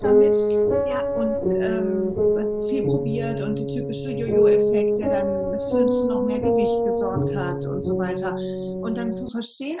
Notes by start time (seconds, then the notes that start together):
0.02 G#3
0.69 C#4
1.43 F#3
2.16 G#3
2.84 C#3
4.30 G#3
5.03 C#4
5.70 B3
6.42 A#3
7.15 C#3
7.84 F#3